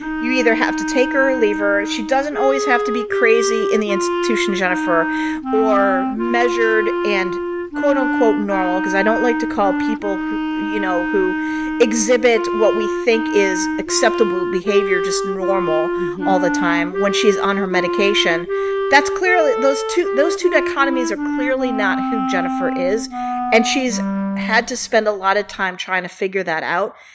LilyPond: \new Staff \with { instrumentName = "clarinet" } { \time 4/4 \tempo 4 = 78 dis'2. gis'4 | g'4 f'4 dis'4 c'4 | f'2 d'4 dis'4~ | dis'8 d'8 dis'2. |
f'4 dis'4 f'4 g'4 | f'4 d'4 g'4 f'4 | g'4 a'4 g'8 f'8 e'8 d'8 | c'2 b4 g4 | }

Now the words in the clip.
You either have to take her or leave her. She doesn't always have to be crazy in the institution, Jennifer, or measured and quote unquote normal because I don't like to call people who, you know, who exhibit what we think is acceptable behavior just normal mm-hmm. all the time when she's on her medication. That's clearly those two those two dichotomies are clearly not who Jennifer is and she's had to spend a lot of time trying to figure that out.